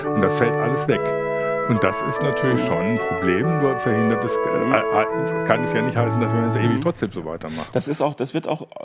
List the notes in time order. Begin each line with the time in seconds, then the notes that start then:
0.00 D3 F#4 A4 D5
0.87 G#3 E4 B4 E5
1.71 A3 A4 C#5
2.15 B3 D5
2.55 C#4 E5
2.97 F#4
3.20 G4
3.40 F#3 F#4 D5
3.84 G#3 B4
4.25 A3 E4 C#5
4.67 A4
5.10 E3 B4
5.50 D4 G#4
5.93 A2 C#4 E4 A4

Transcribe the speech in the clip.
Und das fällt alles weg. Und das ist natürlich mhm. schon ein Problem, nur verhindert es, äh, mhm. äh, kann es ja nicht heißen, dass wir jetzt ewig mhm. trotzdem so weitermachen. Das ist auch, das wird auch